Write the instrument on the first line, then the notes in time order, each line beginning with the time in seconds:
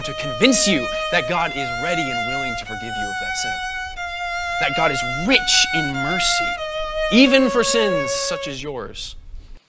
violin
0.00 D#5
1.33 F5
2.65 F#5
3.96 F5
5.29 F#5
5.93 F5
6.57 D#5
7.23 C#5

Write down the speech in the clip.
to convince you that God is ready and willing to forgive you of that sin. That God is rich in mercy even for sins such as yours.